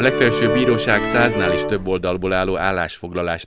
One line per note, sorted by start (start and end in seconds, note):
0.00 0.87 D3
0.00 0.87 A3
0.00 0.87 F#4
0.00 0.87 D5
0.87 1.32 A2
0.87 1.09 D4
0.87 1.75 A4
0.87 1.31 E5
1.09 1.30 C#4
1.30 1.77 D3
1.30 1.73 F#4
1.30 1.75 D5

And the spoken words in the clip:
legfelsőbb bíróság száznál is több oldalból álló állásfoglalás